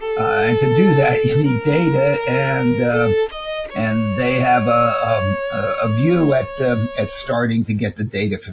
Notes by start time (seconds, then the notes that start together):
0.00 A4
1.44 A#4
2.92 A4
3.31 D#5
3.70 C#5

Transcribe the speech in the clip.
and to do that, you need data, and uh, and they have a um, a, view at at starting to get the data for